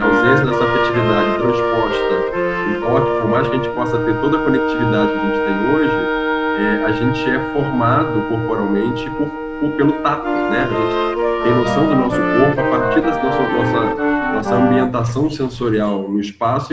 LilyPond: <<
  \new Staff \with { instrumentName = "flute" } { \time 4/4 \tempo 4 = 129 ais'8 c''8 d''4 dis''4 d''4 | c''2 d''2 | g''1~ | g''1~ |
g''1~ | g''2 f''4 dis''4 | d''4 dis''4 d''4 c''4 | ais'4 a'2 g'4 | }
  \new Staff \with { instrumentName = "oboe" } { \time 4/4 f'4 ais'4 c''4 ais'4~ | ais'4 a'4 ais'2~ | ais'1~ | ais'1~ |
ais'1~ | ais'2. c''4 | ais'2 a'4 g'8 fis'8 | g'2 fis'4 d'4 | }
  \new Staff \with { instrumentName = "clarinet" } { \time 4/4 d'8 dis'8 f'2. | g'4 f'2. | dis'1~ | dis'1~ |
dis'1~ | dis'2 f'2~ | f'4 ais8 c'8 d'4 dis'8 a8 | ais4 dis'4 d'8 c'8 ais4 | }
  \new Staff \with { instrumentName = "bassoon" } { \time 4/4 ais,4 ais4 a4 ais4 | dis4 f4 ais4 ais,4 | dis1~ | dis1~ |
dis1~ | dis4 dis'4 d'4 a4 | ais8 a8 g4 f4 dis4~ | dis8 d8 c4 d4 g4 | }
>>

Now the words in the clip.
a ausência dessa afetividade transposta em toque, por mais que a gente possa ter toda a conectividade que a gente tem hoje, é, a gente é formado corporalmente por, por, pelo tato, né? A gente tem noção do nosso corpo a partir da nossa, nossa, nossa ambientação sensorial no espaço